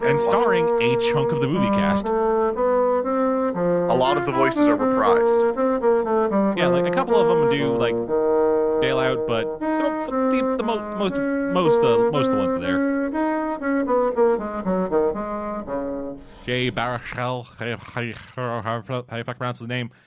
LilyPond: \new Staff \with { instrumentName = "bassoon" } { \time 4/4 \tempo 4 = 119 ais2. g4 | a4 b4 c'4 f4 | f'8 e'8 d'8 c'8 ais4 c'8 ais8 | a8 g8 f4 ais4 ais,4 |
dis2. dis'4 | c'4 gis4 cis'4 ais4 | c'4 cis'4 dis'4 cis'8 b8 | ais8 gis8 fis8 dis8 gis4 cis4 | }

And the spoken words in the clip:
and watch starring a chunk of the movie cast. a lot of the voices are reprised. Yeah, like a couple of them do like bailout, but the the, the mo- most most uh, most of the ones are there. Jay Baruchel, how how you how you fuck pronounce his name?